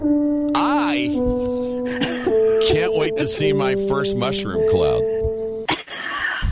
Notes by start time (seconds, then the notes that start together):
0.00 D4
1.13 B3
2.26 A3
3.38 G3
4.52 A3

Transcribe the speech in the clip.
I can't wait to see my first mushroom cloud.